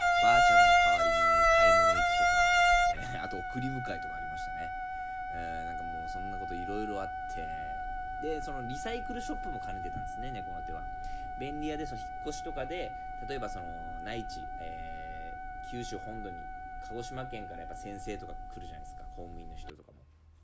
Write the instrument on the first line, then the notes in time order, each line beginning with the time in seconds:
violin
0.00 F5
0.98 E5
1.94 F5
2.96 F#5